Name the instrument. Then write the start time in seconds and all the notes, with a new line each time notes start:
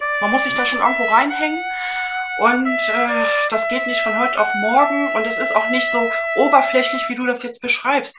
trumpet
0.00 D5
0.84 E5
1.29 F#5
2.64 E5
3.08 D5
3.51 E5
4.37 F#5
4.78 E5